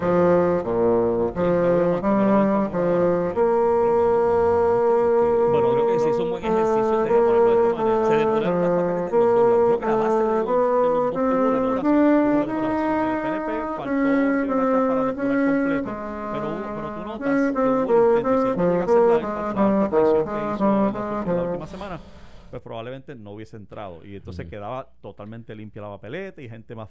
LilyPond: \new Staff \with { instrumentName = "bassoon" } { \time 4/4 \tempo 4 = 89 f4 ais,4 f4 g4 | f4 ais2.~ | ais4. a4 ais4 a8~ | a8 f4 ais4 a4 b8~ |
b8 c'4 d'4 dis'4.~ | dis'8 cis'4 c'4 cis'4 gis8~ | gis4. cis'8 c'8 ais8 c'8 f8 | ais8 gis8 g8 dis8 gis8 g8 gis8 f8 | }